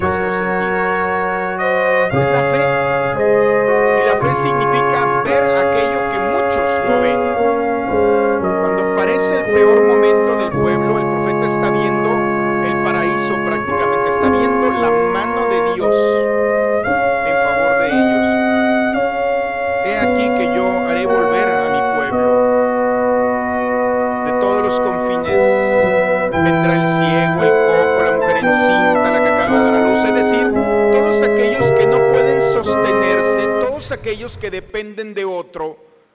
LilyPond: <<
  \new Staff \with { instrumentName = "trumpet" } { \time 4/4 \tempo 4 = 57 cis''4. dis''8 f''4 dis''4 | cis''4 f''2. | dis''2 cis''2~ | cis''2. dis''4 |
f''4 fis''4 f''2 | fis''4 dis''2. | e''4 g''4 fis''8. a''16 g''8 e''8 | fis''4 e''2 dis''4 | }
  \new Staff \with { instrumentName = "horn" } { \time 4/4 ais'4. c''8 cis''4 c''4 | gis'4 cis''2~ cis''8 c''8 | ais'4 gis'4 f'2~ | f'4 gis'4 ais'4 c''4 |
cis''4 dis''4 cis''2~ | cis''4 b'2.~ | b'2 c''4 b'4 | a'8 gis'4. g'4 gis'4 | }
  \new Staff \with { instrumentName = "trombone" } { \time 4/4 fis'2 gis'4. fis'8 | f'4 gis'2 cis'4~ | cis'4 c'4 gis2~ | gis4 f'2 gis'4~ |
gis'1 | fis'1 | b4 e'2 d'4 | dis'4 gis4 ais4 c'4 | }
  \new Staff \with { instrumentName = "tuba" } { \time 4/4 fis2 cis4 gis4 | cis4 cis'4. b8 ais8 gis8 | fis4 gis4 cis2~ | cis4 cis'8 c'8 ais4 gis4 |
cis'4 c'4 cis'4 b4 | ais4 b2. | g8 fis8 e4 a4 b4 | c'4 cis'4 cis4 gis4 | }
>>